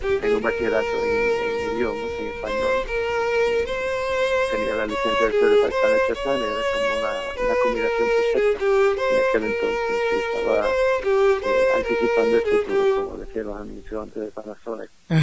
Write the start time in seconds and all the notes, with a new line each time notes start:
0.01 G4
0.21 G#4
0.41 A#4
2.44 C5
2.87 A#4
3.65 C5
4.89 C#5
5.31 G#4
5.70 C5
6.14 C#5
7.36 B4
7.74 A#4
8.35 G#4
8.59 G4
8.97 C5
9.41 A#4
10.61 C5
11.03 G4
11.42 C5
11.83 A#4
12.44 G#4
12.68 G4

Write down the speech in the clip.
Tengo un bachillerato en, en idiomas, en español tenía la licencia de Certified Financial Planner, era como una, una combinación perfecta en aquel entonces y estaba eh, anticipando el futuro, como decían los anuncios antes de Panasonic.